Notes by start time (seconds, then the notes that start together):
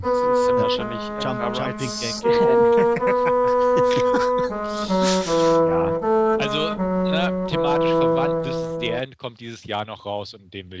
0.02 B3
0.77 G#3
2.22 A#3
2.99 B3
4.49 G#3
4.88 F#3
5.25 E3
6.00 A3
6.38 G#3
6.77 F#3
7.50 E3